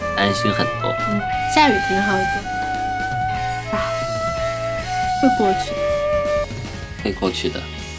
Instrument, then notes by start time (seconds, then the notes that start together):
flute
0.00 D5
0.80 E5
1.19 F#5
1.61 G5
2.42 F#5
3.64 E5
4.83 F#5
5.66 D5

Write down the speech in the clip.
安心很多。嗯，下雨挺好的。啊，会过去的，会过去的，